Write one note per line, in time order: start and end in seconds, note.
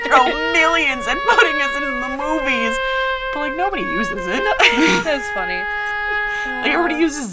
0.00 0.87 A#4
0.87 2.18 C#5
2.19 3.72 C5
3.72 4.15 C#5
4.16 4.59 C5
4.61 5.04 A#4
5.04 7.23 G#4